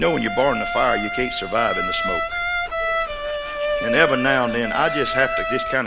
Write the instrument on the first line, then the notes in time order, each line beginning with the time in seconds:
violin
0.01 F5
1.55 E5
2.29 F5
2.70 E5
3.06 D5
4.62 E5